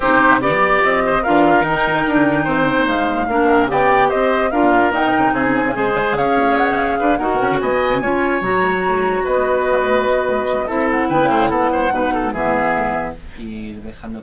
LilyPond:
<<
  \new Staff \with { instrumentName = "flute" } { \time 4/4 \tempo 4 = 146 c''4 d''4 dis''4 f''4 | g''2. f''4~ | f''4 g''4 dis''4 f''4 | g''4 gis''2 f''4 |
fis''8 f''4 fis''4 gis''4.~ | gis''8 ais''2 dis''4.~ | dis''2 e''8 fis''8 g''4 | fis''2 e''2 | }
  \new Staff \with { instrumentName = "oboe" } { \time 4/4 g'4 d''4. c''8 ais'4~ | ais'2 c''2 | ais'4 d''4 c''4 ais'4~ | ais'4 gis'4 c''4 cis''4~ |
cis''4 b'8 ais'4 dis''4 cis''8~ | cis''2~ cis''8 b'4.~ | b'2 a'4 b'8 c''8 | a'8 c''8 b'8 a'8 gis'2 | }
  \new Staff \with { instrumentName = "clarinet" } { \time 4/4 dis'4 g'2 f'4 | dis'1 | d'4 g'2 f'4 | dis'2 gis'2~ |
gis'4. fis'2 f'8~ | f'8 fis'2.~ fis'8~ | fis'2 e'2~ | e'4 dis'4 b2 | }
  \new Staff \with { instrumentName = "bassoon" } { \time 4/4 c'4 b4 c'4 d'4 | dis'4 d'4 c'4 gis4 | ais4 b4 c'4 d'4 | dis'4 c'4 gis4 cis'4~ |
cis'4 d'8 dis'8 cis'8 b4 cis'8~ | cis'8 fis2 b4.~ | b2 c'4 b8 a8 | b4 b,4 e2 | }
>>